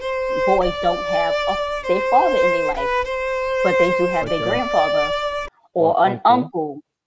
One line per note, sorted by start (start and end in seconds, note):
0.00 0.61 C5
0.62 1.83 D5
1.83 2.74 C5
2.76 3.05 B4
3.05 4.26 C5
4.26 5.47 D5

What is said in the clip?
boys don't have a their father in their life, but they do have their grandfather or, or an uncle.